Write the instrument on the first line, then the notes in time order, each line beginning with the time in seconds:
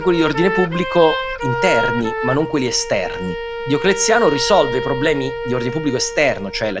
oboe
0.00 A#4
0.33 A4
0.71 C5
1.39 A#4
2.03 A4
2.39 A#4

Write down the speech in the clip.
quelli di ordine pubblico interni, ma non quelli esterni. Diocleziano risolve i problemi di ordine pubblico esterno, cioè la